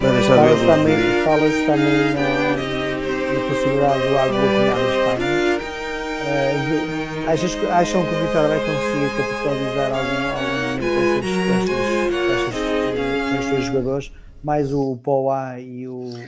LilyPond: <<
  \new Staff \with { instrumentName = "violin" } { \time 4/4 \tempo 4 = 139 d''4 dis''4 f''4 g''4 | f''4 g''4 dis''4 c''4~ | c''4 dis''4 d''4 dis''4 | f''4 g''2.~ |
g''4 dis''2. | gis''2 dis''4 f''4 | fis''4 gis''4 ais''4 gis''4 | fis''4 dis''4 f''2 | }
  \new Staff \with { instrumentName = "violin" } { \time 4/4 b'4 c''4 ais'2 | gis'4 g'2.~ | g'4 c''4 b'4 c''4 | ais'1~ |
ais'4 c''2.~ | c''2. cis''4~ | cis''4 b'4 ais'4 c''4 | cis''4 gis'2. | }
  \new Staff \with { instrumentName = "viola" } { \time 4/4 g'2 f'4 dis'4~ | dis'4 d'4 dis'2~ | dis'4 g'2. | f'4 dis'2.~ |
dis'2. gis'4~ | gis'1 | cis'8 dis'8 f'4 fis'4. f'8~ | f'4 dis'4 cis'2 | }
  \new Staff \with { instrumentName = "cello" } { \time 4/4 g4 c'4 d'4 dis'4~ | dis'4 b4 c'2~ | c'2 g4 c'4 | d'4 dis'2. |
dis4 gis2.~ | gis2. cis'4 | ais4 gis4 fis4 gis4 | ais4 c'4 cis'2 | }
>>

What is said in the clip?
Mas deixa fala-se também, fala também na, na possibilidade do Agu rumar em Espanha. Uh, Achas, acham que o Vitória vai conseguir capitalizar algum, algum dinheiro com, essas, com, estas, com, estas, uh, com estes dois jogadores, mais o Poá e o,